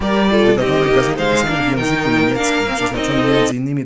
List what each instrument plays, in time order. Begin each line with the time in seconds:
0.00 cello G3, viola G4, violin A#4 D5
0.31 viola F4, violin A4
0.57 cello C4, viola D#4, violin G4 D#5
0.88 cello A#3
1.15 cello G#3, violin C5 F5
1.46 cello A#3, viola D4, violin A#4
1.76 cello D#3, viola D#4, violin G5
2.32 cello A#3, viola D4, violin F5
2.66 viola C4
2.78 viola D4
2.93 cello C4, viola D#4, violin D#5
3.21 violin A4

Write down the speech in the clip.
wydawały gazety pisane w języku niemieckim, przeznaczone m.in.